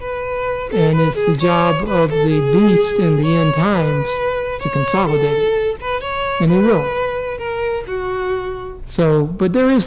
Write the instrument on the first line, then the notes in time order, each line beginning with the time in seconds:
violin
0.00 B4
0.71 A4
0.92 B4
1.14 G#4
1.39 C#5
1.85 B4
2.10 A4
2.30 G#4
3.22 C#5
3.72 B4
4.59 C#5
5.06 A4
5.80 B4
6.00 C#5
6.47 B4
7.37 A#4
7.87 F#4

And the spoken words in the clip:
And it's the job of the beast in the end times to consolidate it. And he will. So, but there is